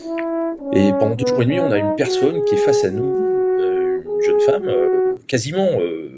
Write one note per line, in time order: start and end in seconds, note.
0.00 0.57 E4
0.58 1.15 C#4
1.16 1.44 B3
1.47 1.70 C#4
1.70 1.99 D#4
2.03 2.30 F#4
2.30 2.87 G#4
2.88 4.02 F#4
4.05 4.59 G#4
4.59 5.16 F#4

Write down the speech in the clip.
Et pendant deux jours et demi, on a une personne qui est face à nous, une jeune femme, quasiment